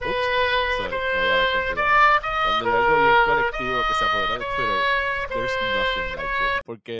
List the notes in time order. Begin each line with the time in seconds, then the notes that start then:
0.00 B4
0.91 C5
1.76 D5
2.22 D#5
2.64 A#4
3.52 D#5
4.39 C#5
5.29 C5
6.17 C#5